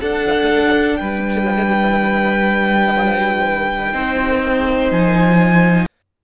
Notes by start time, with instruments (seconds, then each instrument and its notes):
0.00 viola D4, cello D4, violin A4 F#5
0.96 cello G3, violin B4 G5
3.91 cello C4, viola D#4, violin C5
4.91 cello F3, violin G#5